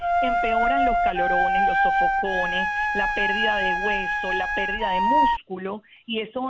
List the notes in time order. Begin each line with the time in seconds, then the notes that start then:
0.00 F5
1.13 G5
2.24 G#5
4.79 A#5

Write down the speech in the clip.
empeoran los calorones, los sofocones, la pérdida de hueso, la pérdida de músculo, y eso